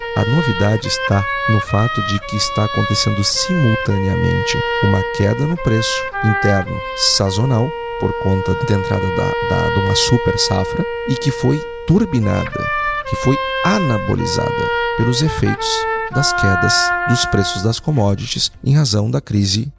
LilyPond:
\new Staff \with { instrumentName = "oboe" } { \time 4/4 \tempo 4 = 108 ais'4. c''8 cis''4 dis''4 | cis''2 c''4 ais'4~ | ais'2 c''4 g'4 | c''4 ais'2.~ |
ais'1~ | ais'2 c''8 d''4 c''8~ | c''4. ais'2 a'16 g'16 | a'4 f'2. | }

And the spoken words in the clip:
A novidade está no fato de que está acontecendo simultaneamente uma queda no preço interno sazonal por conta da entrada da, da, de uma super safra e que foi turbinada, que foi anabolizada pelos efeitos das quedas dos preços das commodities em razão da crise